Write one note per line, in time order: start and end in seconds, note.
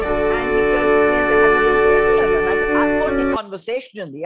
0.00 2.67 D3
0.00 3.36 F#4
0.00 3.36 A4
0.00 3.35 D5
2.67 3.02 D4
3.05 3.36 C#4